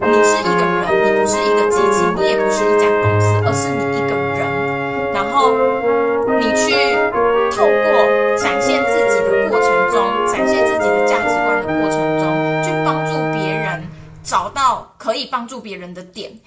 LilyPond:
<<
  \new Staff \with { instrumentName = "trumpet" } { \time 4/4 \tempo 4 = 139 c''4 cis''4 dis''4 c''4 | cis''4 dis''8 cis''8 c''2 | f''1~ | f''2~ f''8 dis''4 f''8~ |
f''8 cis''4 dis''2 f''8~ | f''4. dis''8 f''4 cis''4 | dis''4 f''2 g''4~ | g''1 | }
  \new Staff \with { instrumentName = "horn" } { \time 4/4 gis'2 ais'4 gis'4~ | gis'4 ais'4 gis'2~ | gis'1~ | gis'8 c''4 ais'4. gis'4~ |
gis'8 ais'4 c''2 cis''8~ | cis''2 c''4 ais'8 gis'8 | g'4 c''4 ais'2~ | ais'1 | }
  \new Staff \with { instrumentName = "trombone" } { \time 4/4 dis'4 f'4 dis'2 | f'4 dis'2. | cis'1~ | cis'8 c'4 cis'4 dis'4 cis'8 |
dis'8 f'8 g'8 gis'2~ gis'8~ | gis'8 ais'4. f'2 | dis'2 d'4 dis'4~ | dis'1 | }
  \new Staff \with { instrumentName = "tuba" } { \time 4/4 gis4 f4 g4 gis4 | g8 f8 g4 gis4 gis,4 | cis2.~ cis8 cis'8~ | cis'8 a4 ais4 c'4 cis'8~ |
cis'8 ais4 gis2 cis'8 | c'8 ais8 gis8 g8 a4 ais4 | c'8 ais8 gis4 ais4 dis4~ | dis1 | }
>>